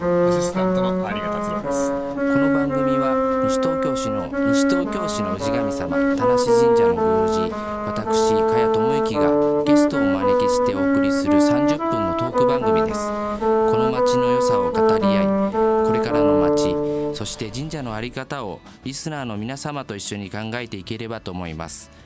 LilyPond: \new Staff \with { instrumentName = "bassoon" } { \time 4/4 \tempo 4 = 112 f4 fis4 gis4 cis4 | cis'4 c'2. | cis'4 gis4 cis4 cis'8 b8 | ais4 a4 gis4 a4~ |
a4 d4 d'8 cis'8 b4 | cis'4 d'4 e'4 b8 a8 | gis4 a4 b4. a8 | g4 a4 d2 | }